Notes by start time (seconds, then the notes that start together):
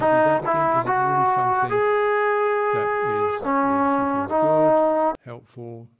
0.00 D#4
0.45 E4
0.86 F#4
1.69 G#4
3.43 C#4
4.29 D#4